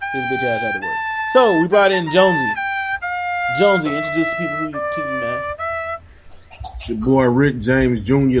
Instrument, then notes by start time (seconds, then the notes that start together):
trumpet
0.00 G5
0.81 A5
1.71 G5
1.91 A5
2.06 A#5
2.15 A5
2.55 G5
3.01 F5
3.85 E5
4.73 D5
5.58 E5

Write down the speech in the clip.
His bitch ass had to work. So we brought in Jonesy. Jonesy, introduce the people who you, to you, man. It's your boy Rick James Jr.